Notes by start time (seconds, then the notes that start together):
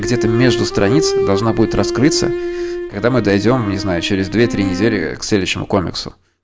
0.00 F4
0.70 G4
1.44 F4
2.92 D#4
4.36 C4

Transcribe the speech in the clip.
где-то между страниц должна будет раскрыться, когда мы дойдем, не знаю, через 2-3 недели к следующему комиксу.